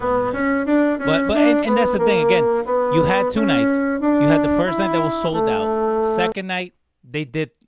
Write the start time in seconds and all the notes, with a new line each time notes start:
0.00 B3
0.32 C#4
0.65 D4
0.98 C#4
1.33 D4
1.65 B3
1.98 A#3
2.65 B3
3.35 C#4
4.00 D4
4.65 E4
5.32 A3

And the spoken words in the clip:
When, Mm-hmm. uh, but but and, and that's the thing. Again, you had two nights. You had the first night that was sold out. Second night, They did